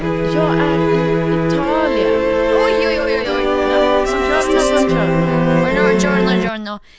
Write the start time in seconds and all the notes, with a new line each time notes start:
0.00 E3 E4 G#4 B4
1.63 A3 A4 C5
3.24 B3 D4 G4 D5
4.05 C4 E5
4.47 D5
4.87 E3 C5
5.27 B3
5.67 F#3 A3 A4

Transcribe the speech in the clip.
Jag är i Italien. Oj, oj, oj, oj, oj. Ja, buongiorno, buongiorno. Buongiorno, giorno.